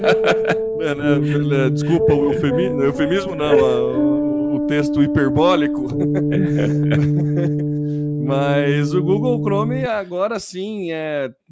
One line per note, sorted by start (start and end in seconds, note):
0.00 0.98 A3
1.00 1.96 D3
1.96 2.45 A3
2.48 2.93 B3
2.93 3.42 C#4
3.46 3.93 A3
3.93 5.90 D4
5.90 9.83 D3